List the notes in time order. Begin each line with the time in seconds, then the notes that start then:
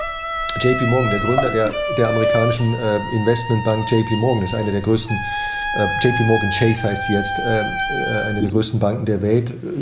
0.00 E5
1.72 D5
2.58 A#5
5.07 G#5
6.76 G5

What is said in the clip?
JP Morgan, der Gründer der, der amerikanischen äh, Investmentbank JP Morgan, ist eine der größten, äh, JP Morgan Chase heißt sie jetzt, äh, äh, eine der größten Banken der Welt, äh,